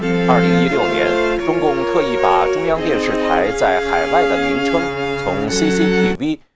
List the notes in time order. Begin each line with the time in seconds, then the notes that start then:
0.00 F3 C4 A4 F5
0.69 A3 F4 C5
1.38 A#3 A#4 C#5
2.04 F#4
2.74 C4 D#4 G#4 D#5
3.43 C#4 F5
4.80 C#3
5.47 F#3 A4 F#5